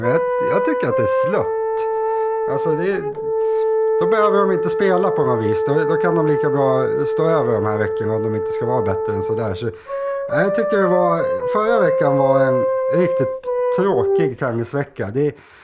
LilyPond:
\new Staff \with { instrumentName = "horn" } { \time 4/4 \tempo 4 = 134 b'2 c''4 a'4~ | a'2~ a'8 gis'8 a'4~ | a'1~ | a'1~ |
a'1~ | a'2 cis''4 d''4~ | d''4 c''8 b'8 c''2~ | c''2 b'4 g'4 | }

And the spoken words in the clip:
Jag, jag tycker att det är slött. Alltså det, då behöver de inte spela på något vis. Då, då kan de lika bra stå över de här veckorna om de inte ska vara bättre än sådär. Så, jag tycker det var, förra veckan var en riktigt tråkig tennisvecka. Det,